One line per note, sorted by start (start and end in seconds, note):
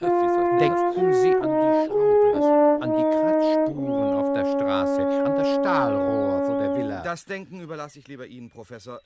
0.01 0.95 F4
0.95 1.41 F#4
1.41 1.87 D#4
1.90 2.34 G#4
2.34 2.79 D4
2.79 3.72 D#4
3.75 7.02 C#4